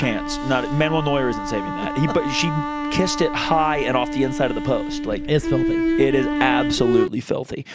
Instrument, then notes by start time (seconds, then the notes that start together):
viola
0.00 D4
5.43 E4
6.09 D4
6.78 F#4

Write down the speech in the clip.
chance. Not Manuel Neuer isn't saving that. He but she kissed it high and off the inside of the post. Like It's filthy. It is absolutely filthy.